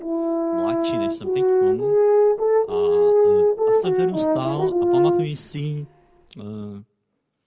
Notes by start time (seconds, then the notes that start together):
0.00 E4
1.23 F#4
1.78 G#4
2.38 A4
2.68 G#4
3.57 A4
3.83 F#4
4.12 D#4
4.42 E4
4.58 F#4
4.70 F4